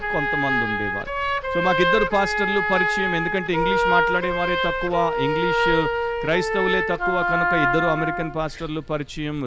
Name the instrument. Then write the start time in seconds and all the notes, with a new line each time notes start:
oboe
0.00 G#4
1.06 C#5
1.42 C5
2.10 G#4
3.52 A#4
4.21 C5
4.92 A#4
6.31 A4
6.98 F4